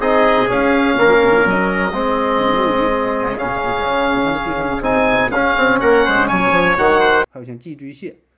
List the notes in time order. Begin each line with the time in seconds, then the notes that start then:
0.00 C4 D#4 G#4 D#5
0.46 C#4 F5
0.97 A#3 A#4
1.45 F#3 D#5
1.92 G#3 C4 G#4
3.37 C#3 C#4 F5
4.80 C4 D#4 G#5
5.31 C#4 F5
5.57 C4
5.79 A#3 A#4 F#5
6.05 G#3 C5
6.27 F#3 C#5 G#5
6.51 F3
6.77 D#3 F#4 F#5
7.00 C5